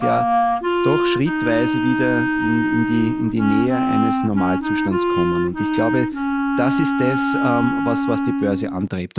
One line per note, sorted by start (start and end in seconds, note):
0.00 0.61 A#3
0.61 1.22 F4
1.23 3.36 D#4
3.36 3.67 C#4
3.67 4.28 C4
4.33 4.60 C#4
4.60 4.89 D#4
4.89 5.50 F4
5.51 6.11 D#4
6.11 8.87 C#4